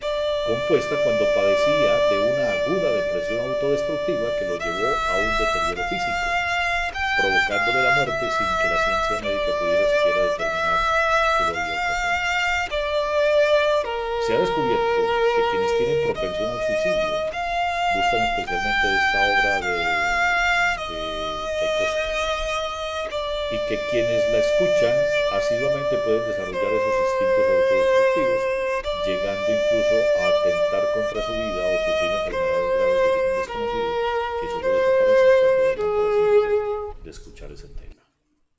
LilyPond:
\new Staff \with { instrumentName = "violin" } { \time 4/4 \tempo 4 = 52 d''1 | e''4 f''4 g''8 f''8 e''4 | d''4 e''4 f''4 d''4 | ais'2 dis''4 f''4 |
g''4 f''4 dis''2 | d''2. c''4~ | c''4 d''2 dis''4 | c''4 ais'4 c''4 gis'4 | }